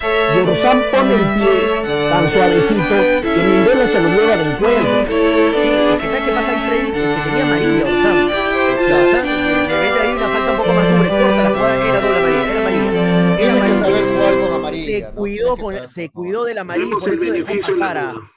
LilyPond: <<
  \new Staff \with { instrumentName = "violin" } { \time 4/4 \tempo 4 = 130 e''4 d''4 e''2 | fis''2 g''4 e''4 | fis''2 e''8 d''8 cis''4 | d''4 e''2 fis''4~ |
fis''4 a''4 g''4 a''4 | g''4 f''4 e''4 d''4~ | d''4 e''2. | d''2 c''2 | }
  \new Staff \with { instrumentName = "violin" } { \time 4/4 cis''4 d''2 cis''4 | d''4 a'4 b'4 a'4~ | a'2 b'4 a'4~ | a'8 gis'8 a'2.~ |
a'4 d''4. c''4. | d''2 c''2 | b'4 c''4 g'4 a'4~ | a'4 g'8 f'8 e'2 | }
  \new Staff \with { instrumentName = "viola" } { \time 4/4 a'4 b'2 a'4~ | a'4 d'2 e'4 | d'2 b4 e'4 | d'4 cis'2 d'4~ |
d'8 e'8 f'4 g'4 f'4 | d'4 g'2 a'4 | g'2 c'2~ | c'4 b4 g2 | }
  \new Staff \with { instrumentName = "cello" } { \time 4/4 a2 g4 a4 | d4 d'8 cis'8 b4 cis'4 | d'2 gis4 a4 | b4 a2 d4~ |
d4 d'4 e'4 f'4 | b2 c'4 f4 | g4 c4 c'8 b8 a8 g8 | f4 g4 c2 | }
>>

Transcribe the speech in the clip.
y Orsán pone el pie tan suavecito que Mimbela se lo lleva de encuentro. Sí, es que ¿sabes qué pasa ahí, Freddy? Es que tenía amarilla Orsán. Si Orsán le, mete ahí una falta un poco más dura y corta la jugada, era doble amarilla, era amarilla. Era Tienes que saber jugar con amarilla. Se cuidó, se cuidó de la amarilla y por eso dejó pasar a,